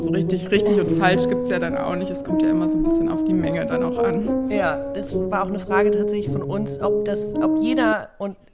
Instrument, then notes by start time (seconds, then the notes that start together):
tuba
0.00 E3
0.25 F#3
0.55 G#3
0.86 E3
1.12 B3
1.69 C#4
2.28 D#4
2.84 E4
3.10 D#4
3.42 C#4
3.70 B3
3.95 A#3
4.26 C4
4.52 C#4
5.12 F#3
5.67 G#3
6.26 C#3
6.81 G#3
7.34 D#4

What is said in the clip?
So richtig, richtig und falsch gibt es ja dann auch nicht. Es kommt ja immer so ein bisschen auf die Menge dann auch an. Ja, das war auch eine Frage tatsächlich tatsächlich von uns, ob das, ob jeder und